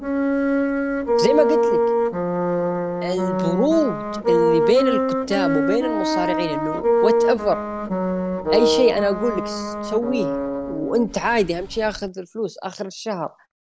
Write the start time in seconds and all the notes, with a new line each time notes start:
0.00 C#4
1.06 A#3
2.11 F3
3.15 F#3
3.69 G#3
4.23 A#3
4.73 C4
5.28 C#4
5.79 D#4
6.82 A#3
7.36 G#3
7.89 F#3
8.43 D#3
8.95 G#3
10.00 C#3